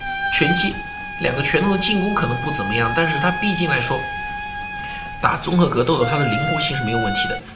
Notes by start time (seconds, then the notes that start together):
0.00 G5
0.72 G#5
6.00 F5
6.71 F#5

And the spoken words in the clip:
拳击两个拳头的进攻可能不怎么样，但是他毕竟来说打综合格斗的，他的灵活性是没有问题的，